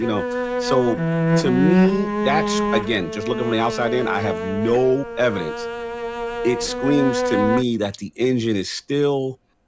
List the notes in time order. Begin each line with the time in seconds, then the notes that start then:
0.01 B3
0.96 E3
1.44 F#3
1.89 G#3
2.84 A3
4.76 A#3
6.67 B3